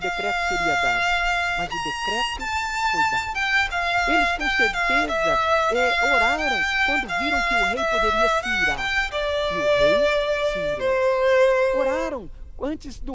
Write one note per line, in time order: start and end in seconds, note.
0.00 1.69 F5
1.70 2.37 A#5
2.39 3.34 A5
3.34 3.68 G5
3.71 4.38 F5
4.39 4.73 G5
4.73 5.07 F5
5.07 5.74 E5
5.74 6.37 F5
6.37 7.04 G5
7.08 7.75 F5
7.76 8.42 E5
8.42 8.76 F#5
8.77 9.10 G5
9.11 10.79 D5
10.79 12.13 C5